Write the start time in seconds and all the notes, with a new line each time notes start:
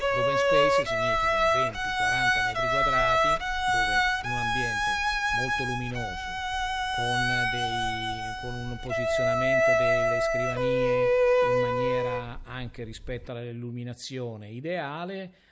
0.00 C#5
0.85 E5
1.74 F#5
2.54 E5
3.40 F#5
4.23 G#5
5.94 F#5
8.89 E5
10.56 B4